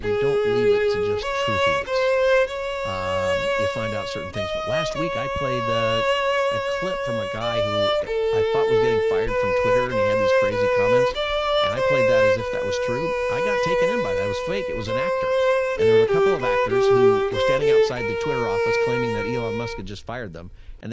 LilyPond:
\new Staff \with { instrumentName = "violin" } { \time 4/4 \tempo 4 = 97 gis'2 cis''4 c''4 | cis''2. dis''4 | cis''1 | d''4 a'2 b'4 |
c''4 b'4 d''4 c''4 | b'1 | c''4. a'8 g'8 b'8 g'4 | c''8 a'8 ais'2. | }